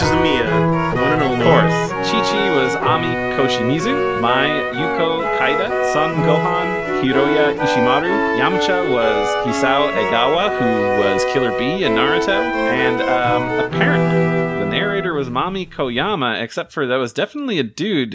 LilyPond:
<<
  \new Staff \with { instrumentName = "trumpet" } { \time 4/4 \tempo 4 = 127 b'4. cis''8 dis''8 e''16 fis''16 e''8 dis''8 | cis''4 fis''4 dis''2 | cis''4 dis''4 fis''8 e''16 fis''16 e''4 | dis''4 e''2 fis''4 |
g''4 a''4 fis''2 | e''2 dis''2~ | dis''4 e''8 fis''8 g''4 fis''4~ | fis''4 e''2. | }
  \new Staff \with { instrumentName = "violin" } { \time 4/4 fis'4 gis'8 ais'8 b'8 cis''16 dis''16 cis''8 b'8 | ais'2 fis'2~ | fis'2. b'4~ | b'2. a'4 |
b'4 a'2 d''4 | cis''2 b'2~ | b'4 a'4 b'8 c''8 a'8 c''8 | b'8 a'8 g'2. | }
  \new Staff \with { instrumentName = "saxophone" } { \time 4/4 dis'4 e'4 fis'4 gis'4 | cis'2 b2 | fis4 b4 cis'4 gis'4 | fis'4 gis'4. fis'8 e'4 |
d'4 e'4 d'8 fis'8 gis'4~ | gis'4 ais'4 fis'2~ | fis'4 e'2. | dis'4 b2. | }
  \new Staff \with { instrumentName = "double bass" } { \time 4/4 b4 e4 b,4 e4 | fis2 b,4 b4 | ais4 b4 ais4 gis8 ais8 | b4 e4 e'8 d'8 cis'4 |
b4 cis'4 d'4 b4 | cis'4 fis4 b2~ | b4 c'4 b8 a8 b4 | b,4 e2. | }
>>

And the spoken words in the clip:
Suzumiya, the one and only. Of course. Chi Chi was Ami Koshimizu. Mai Yuko Kaida. Son Gohan Hiroya Ishimaru. Yamcha was Hisao Egawa, who was Killer B in Naruto. And um, apparently, the narrator was Mami Koyama, except for that was definitely a dude